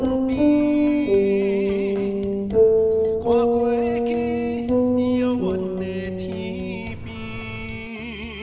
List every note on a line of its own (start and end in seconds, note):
0.00 0.36 C4
0.36 1.05 D4
1.05 2.50 G3
2.52 3.23 A3
3.23 4.68 A#3
4.68 5.39 B3
5.39 6.84 F#3